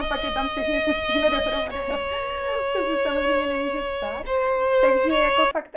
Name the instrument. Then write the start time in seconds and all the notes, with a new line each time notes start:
violin
0.00 D#5
1.70 C#5
4.26 C5
5.09 C#5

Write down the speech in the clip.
a pak je tam všechny pustíme dohromady. To, to se samozřejmě nemůže stát. Takže jako fakt